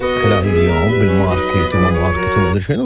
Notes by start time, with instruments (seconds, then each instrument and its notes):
0.00 tuba B3, viola B3, violin F#4, oboe D#5
0.21 tuba A#3
0.42 tuba G#3, violin G#4, oboe E5
0.66 violin A#4
0.86 tuba G3, violin B4
1.06 viola C#4
1.29 tuba F#3, viola D#4, oboe D#5
1.53 viola B3
1.71 tuba F3, viola G#4, oboe D5
1.93 oboe C#5
2.13 tuba F#3, viola F#4, violin A#4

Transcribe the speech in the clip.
خلال اليوم بالماركت وما ماركت وما أدري شنو.